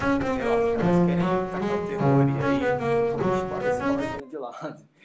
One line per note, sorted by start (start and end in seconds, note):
0.00 0.20 C#4
0.21 0.39 C4
0.39 0.79 A#3
0.81 1.21 F3
1.21 1.60 F#3
1.60 2.00 G#3
2.00 2.40 C#3
2.40 2.60 C#4
2.60 2.79 B3
2.79 3.19 A#3
3.21 3.61 F#3
3.61 3.79 B3
3.79 3.99 C#4
3.99 4.19 D#4